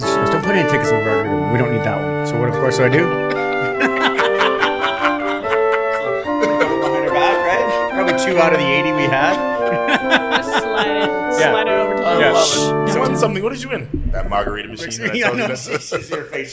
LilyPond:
<<
  \new Staff \with { instrumentName = "trumpet" } { \time 4/4 \tempo 4 = 144 a'4 d''4 e''4 fis''4~ | fis''2 d''2 | f''4 e''4 d''4 g''4~ | g''8 f''8 e''2 ais''4~ |
ais''4 a''4 ais''4 g''4 | a''2. g''4~ | g''4 a''8 g''8 fis''2 | e''2 d''2 | }
  \new Staff \with { instrumentName = "horn" } { \time 4/4 e'4 a'2.~ | a'2 g'2~ | g'1 | d''4 cis''2 d''4 |
c''2 d''4 c''4~ | c''2 d''2 | c''8 ais'8 a'2 b'4~ | b'4 a'8 g'8 fis'2 | }
  \new Staff \with { instrumentName = "trombone" } { \time 4/4 cis'4 d'4. cis'8 d'4~ | d'1~ | d'4 c'4 ais8 c'8 d'8 e'8 | f'8 g'8 a'4. g'8 f'4 |
g'4 f'2 e'4 | f'1 | e'2 d'2~ | d'4 cis'4 a2 | }
  \new Staff \with { instrumentName = "tuba" } { \time 4/4 g4 fis8 d8 a4 d4~ | d2 ais4 b4~ | b4 c'4 g8 a8 b8 cis'8 | d'4 a2 d'4 |
e'4 f'4 ais4 c'4 | f4 f'8 e'8 d'8 c'8 ais4 | c'4 cis'4 d'8 cis'8 b8 a8 | g4 a4 d2 | }
>>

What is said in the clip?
And she goes, "Don't put any tickets in the margarita one. We don't need that one." So what? Of course, do I do. so we go behind her back, right? Probably two out of the eighty we had. Just slide it, Yeah. slide it over to the. I Yeah. love it. don't You won something. What did you win? That margarita machine that I Yeah, told you no, that- she sees her face.